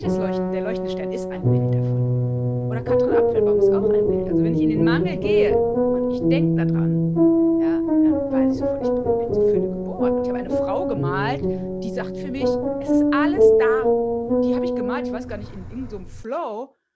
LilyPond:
\new Staff \with { instrumentName = "tuba" } { \time 4/4 \tempo 4 = 126 fis2. b,4~ | b,2 b8 ais8 gis8 g8 | gis8 fis8 e8 dis8 e8 fis8 gis8 ais8 | b4 e2 e'4~ |
e'8 dis'8 cis'8 c'8 cis'8 b8 ais8 gis8 | fis4 b4 cis'4 cis4 | fis2 b8 cis'8 d'4 | a4 ais4 b2 | }